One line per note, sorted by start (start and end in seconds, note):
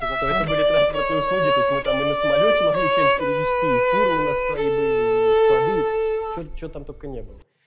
0.00 0.45 E5
0.47 0.93 D5
0.93 1.83 C#5
1.84 2.74 D5
2.74 3.19 C#5
3.19 4.55 B4
4.57 6.38 A4